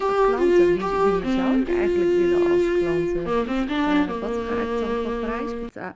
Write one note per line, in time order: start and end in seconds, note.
0.00 0.37 G4
0.37 0.78 F4
0.81 1.21 G4
1.23 1.64 C4
1.67 3.25 F4
3.25 3.46 A#3
3.47 3.67 C4
3.68 4.08 D4
4.08 5.69 A#3